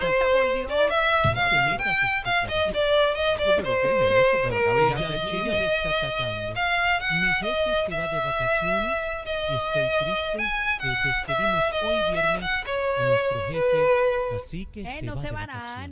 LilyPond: \new Staff \with { instrumentName = "violin" } { \time 4/4 \tempo 4 = 133 c''4. d''8 e''4 f''4 | g''4 f''8 dis''8 d''4 dis''8 d''8 | c''2 ais'4 dis''4~ | dis''2~ dis''8 f''4 fis''8~ |
fis''8 dis''4 e''2~ e''8~ | e''8 dis''2~ dis''8 gis''4 | fis''4 e''4 dis''4 e''8 fis''8 | cis''2 b'2 | }